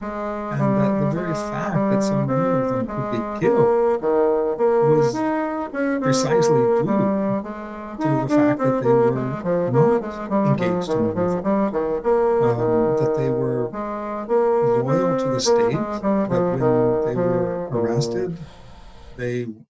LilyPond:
\new Staff \with { instrumentName = "bassoon" } { \time 4/4 \tempo 4 = 105 gis4 g4 gis4 g4 | c'4 gis4 ais4 dis4 | ais4 dis'4 cis'8 c'8 ais4 | g4 gis4 dis'8 d'8 c'8 ais8 |
gis8 f8 ais8 gis8 g8 f8 dis8 f8 | g8 dis8 ais4 dis2 | gis4 ais4 c'4 ais8 gis8 | g8 f8 dis4 f4 ais,4 | }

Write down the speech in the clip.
And that the very fact that so many of them could be killed was precisely due to the fact that they were not engaged in a revolt, um, that they were loyal to the state, that when they were arrested, they